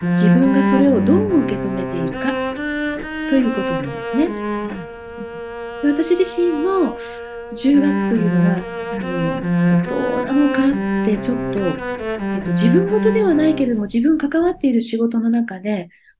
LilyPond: \new Staff \with { instrumentName = "cello" } { \time 4/4 \tempo 4 = 140 f4 g4 g,4 c4~ | c4 c'4 d'4 dis'4 | c'4 ais4 gis4 ais4~ | ais1~ |
ais2 g4 f4 | ais4 c'4 f4 b4 | c'4 g4 c4 c'8 b8 | a8 g8 f4 g4 c4 | }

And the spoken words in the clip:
自分がそれをどう受け止めているかということなんですね。うん、私自身も 10月というのは、あの、そうなのかってちょっと、えっと、自分ごとではないけれども、自分関わっている仕事の中で、